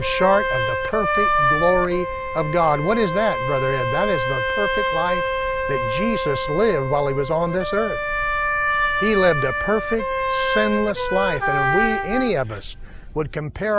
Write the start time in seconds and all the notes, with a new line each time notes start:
0.00 C5
0.91 D5
1.90 C5
7.59 D5
9.97 C5
10.95 B4
11.39 G4